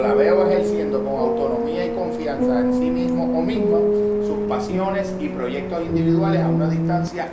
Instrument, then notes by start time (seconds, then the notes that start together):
tuba
0.00 G#3
1.16 A#3
2.38 B3
3.54 G#3
4.68 F#3
5.89 E3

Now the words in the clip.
la veo ejerciendo con autonomía y confianza en sí mismo o misma sus pasiones y proyectos individuales a una distancia